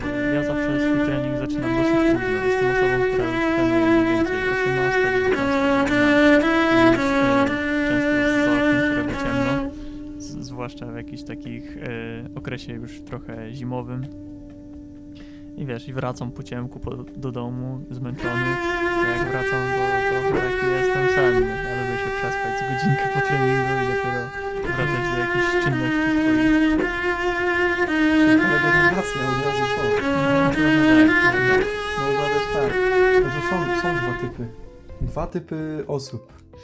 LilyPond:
\new Staff \with { instrumentName = "cello" } { \time 4/4 \tempo 4 = 56 d'4. e'8 fis'4 e'4 | fis'4 cis'8 d'8 e'8 cis'8 d'4~ | d'8 cis'8 d'2.~ | d'1~ |
d'4 f'4 g'4 fis'4 | g'2. f'4 | dis'4 f'4 dis'8 f'8 gis'4 | cis'8 dis'8 f'16 fis'16 gis'4 fis'8 f'4 | }